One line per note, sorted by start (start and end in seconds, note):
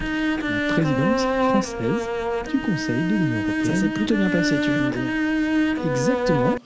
0.00 0.40 D#4
0.41 0.82 D4
0.82 1.64 C4
1.64 2.45 A#3
2.45 4.09 D#4
4.09 4.92 D4
4.95 5.76 D#4
5.76 6.58 B3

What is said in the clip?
La présidence française du Conseil de l'Union européenne. Ça s'est plutôt bien passé, tu vas nous dire. Exactement.